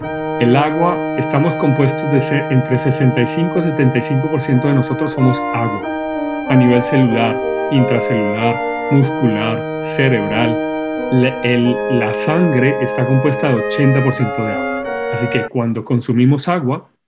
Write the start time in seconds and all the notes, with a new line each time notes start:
0.00 D#3 D#4 A#4 G5
4.52 D#4
5.14 D4 F4 F5
5.82 D#4 G5
6.14 D4
6.44 C4 D4 D5
6.77 B3
7.07 C4 D#4 G4
7.41 A#3
7.75 G#3 C5 F5
8.37 A#3 D4 A#4
8.99 D#3 D#4 G5
10.33 D#4
10.96 B3
11.62 G#3 C5 G#5
13.56 G#4 D#5
14.19 C#4 C#5 F5
14.51 C4
14.84 A#3 A#4 F#5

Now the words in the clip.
El agua, estamos compuestos de entre 65 y 75% de nosotros somos agua, a nivel celular, intracelular, muscular, cerebral. la sangre está compuesta de 80% de agua. Así que cuando consumimos agua,